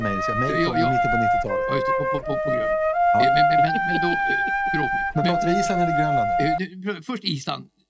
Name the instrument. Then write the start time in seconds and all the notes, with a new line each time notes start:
flute
0.00 D#5
0.72 F5
1.48 C5
2.22 D#5
2.93 F5
3.66 G5
5.14 F5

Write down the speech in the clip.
Mig Ja, kom i mitten på 90-talet. Ja, just på, på, på, på Grönland. Ja. Eh, Men, men, men, då, eh, förlåt mig. Men pratar vi Island eller Grönland nu? Eh, nu, Först Island,